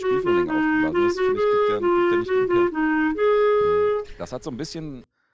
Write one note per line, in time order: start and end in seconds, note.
0.00 0.22 F#4
0.23 0.45 F4
0.45 0.90 D#4
0.91 1.13 F4
1.14 1.34 F#4
1.34 1.79 G#4
1.79 2.24 F4
2.25 2.47 F#4
2.47 2.69 F4
2.70 3.14 D#4
3.14 4.04 G#4